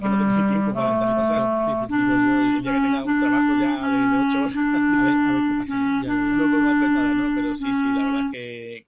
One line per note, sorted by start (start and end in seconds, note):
0.00 0.74 G3
0.74 1.87 A3
1.88 2.62 D4
2.62 3.00 C#4
3.04 3.78 D4
3.78 4.53 C#4
4.53 5.66 D4
5.66 6.04 C#4
6.06 7.58 D4
7.58 8.34 C#4